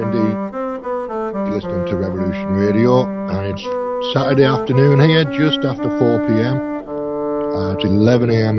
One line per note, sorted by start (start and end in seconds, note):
0.00 0.51 G3
0.51 0.78 C4
0.83 1.08 B3
1.08 1.32 A3
1.32 1.59 G3
1.62 2.15 F3
2.15 3.61 G3
3.61 4.15 B3
4.16 4.39 C4
4.39 4.66 A3
4.70 5.21 B3
5.21 5.75 C#4
5.76 6.83 D4
6.85 8.57 D3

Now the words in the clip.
indeed listening to Revolution Radio, and it's Saturday afternoon here, just after 4 p.m. Uh, it's 11 a.m.